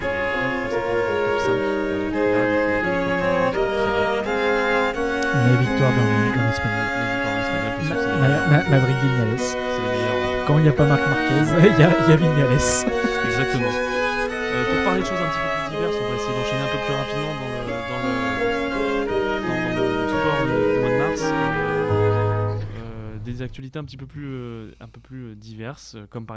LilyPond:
<<
  \new Staff \with { instrumentName = "violin" } { \time 4/4 \tempo 4 = 85 cis''2. c''4 | cis''4 dis''4 f''4 fis''4~ | fis''4 f''2 gis''16 fis''8.~ | fis''4~ fis''16 dis''2 fis''8.~ |
fis''16 e''4 dis''4 fis''4 gis''8.~ | gis''16 fis''4 e''4 dis''4.~ dis''16~ | dis''4 f''2 dis''4~ | dis''8 cis''8 b'4 ais'8 gis'4. | }
  \new Staff \with { instrumentName = "oboe" } { \time 4/4 gis'4 ais'2 gis'4~ | gis'4 ais'4 gis'4 fis'4 | gis'2.~ gis'16 fis'8.~ | fis'16 ais'4 b'2 fis'8.~ |
fis'16 gis'8 ais'8 b'4 cis''4 b'8.~ | b'16 dis''4 cis''4 c''4.~ c''16~ | c''4 cis''4. c''8 ais'8 gis'8 | ais'4. gis'8 g'4 dis'4 | }
  \new Staff \with { instrumentName = "cello" } { \time 4/4 f'2 dis'2 | cis'8 c'8 ais4 c'4 cis'4 | gis4 cis'2.~ | cis'16 fis'2. cis'8 dis'16~ |
dis'16 e'4 fis'2~ fis'8 gis'16~ | gis'16 a'4 gis'2~ gis'8.~ | gis'2 cis'4 dis'4~ | dis'2 cis'8 b4. | }
  \new Staff \with { instrumentName = "tuba" } { \time 4/4 cis'8 c'8 ais8 gis8 g4 gis4 | f4 g4 gis4 ais4 | c'4 cis'2~ cis'16 ais8.~ | ais16 fis4 b2 ais8.~ |
ais16 cis'4 b4 ais4 b8.~ | b8. c'8 cis'4 gis4.~ gis16~ | gis4 cis'8 c'8 ais8 gis8 g8 f8 | g8 dis8 gis4 dis4 gis,4 | }
>>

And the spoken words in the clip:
Et il y a eu deux Français quand même dans le top 5 dans ce Grand Prix-là avec, euh, avec Quartararo, ce qui est très bon. Mais victoire d'un d'un Espagnol. Mais victoire en espagnol, de toute façon, c'est les, meilleurs Ma- en- Maverick Vignales. c'est les meilleurs en. Quand il n'y a pas Marc Marquez, il y a, y a Vignales. Exactement. Euh, pour parler de choses un petit peu plus diverses, on va essayer d'enchaîner un peu plus rapidement dans le, dans le, dans, dans le, le sport de- du mois de mars. Euh, euh, des actualités un petit peu plus, euh, un peu plus euh, diverses, comme par